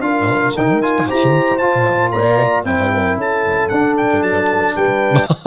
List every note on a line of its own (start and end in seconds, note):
0.00 0.53 D4
0.00 0.53 F4
0.00 1.06 A#4
0.00 0.53 F5
0.56 0.82 D#4
0.56 1.09 D#4
0.56 0.81 G5
0.81 1.08 F4
0.81 1.08 G#5
1.06 1.60 G4
1.06 2.12 C5
1.06 1.58 A#5
1.13 1.60 E4
1.58 2.12 F4
1.58 2.65 F4
1.58 2.10 A5
2.11 2.64 A#3
2.11 2.65 D5
2.11 2.64 A#5
2.64 3.17 C4
2.64 3.70 E4
2.64 2.92 C5
2.64 3.17 G5
2.93 3.17 A#4
3.17 3.69 C#4
3.17 4.75 A4
3.17 3.68 A5
3.68 4.21 D4
3.68 5.26 D4
3.68 3.95 F#5
3.97 4.22 G5
4.21 4.74 F#3
4.21 4.75 A5
4.75 5.26 G3
4.75 5.26 B4
4.75 5.26 G5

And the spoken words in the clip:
然后我想说大清早，然后我就喂，呃，他就问，嗯，这次要投给谁？